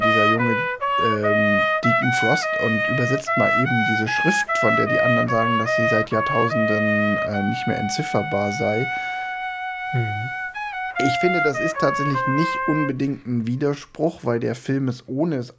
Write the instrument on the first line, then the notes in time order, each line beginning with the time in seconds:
trumpet
0.00 D#5
0.38 B4
0.80 C#5
1.22 D#5
1.82 E5
2.02 F#5
2.42 D#5
3.26 E5
3.65 F#5
4.05 G#5
4.47 E5
4.86 D#5
5.27 C#5
5.64 D#5
6.11 C#5
6.49 D#5
7.32 F#5
10.54 G#5
10.72 F#5
10.95 F5
11.53 D#5
11.75 C#5
12.14 C5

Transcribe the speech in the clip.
dieser junge ähm, Deacon Frost und übersetzt mal eben diese Schrift, von der die anderen sagen, dass sie seit Jahrtausenden äh, nicht mehr entzifferbar sei. Mhm. Ich finde, das ist tatsächlich nicht unbedingt ein Widerspruch, weil der Film es, ohne es